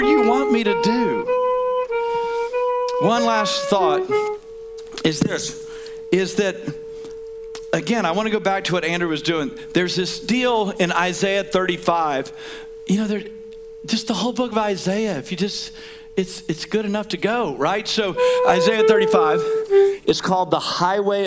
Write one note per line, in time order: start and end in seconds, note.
0.00 0.61 G#4
0.64 1.24 A#4
1.24 1.87 B4
1.88 2.50 A#4
2.50 3.12 B4
3.14 3.74 C#5
3.74 4.05 F#4
4.08 4.36 G#4
4.36 18.11 A4
18.14 18.75 B4
18.75 19.66 A4
19.66 19.98 G4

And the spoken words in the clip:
you want me to do? One last thought is this is that again, I want to go back to what Andrew was doing. There's this deal in Isaiah 35. You know, there just the whole book of Isaiah, if you just it's it's good enough to go, right? So Isaiah 35 is called the highway